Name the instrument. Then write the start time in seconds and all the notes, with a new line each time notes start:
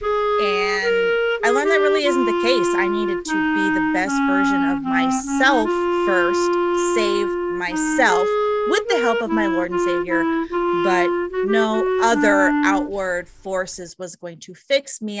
clarinet
0.01 G#4
0.81 A#4
1.40 G#4
1.62 G4
2.02 F4
3.25 D#4
4.03 C#4
4.81 C4
5.23 C#4
5.43 D#4
5.63 F4
7.67 D#4
8.05 G#4
8.85 A#4
9.25 E4
9.68 F4
10.05 E4
10.49 F4
11.30 F#4
11.46 G4
11.69 F#4
12.09 D4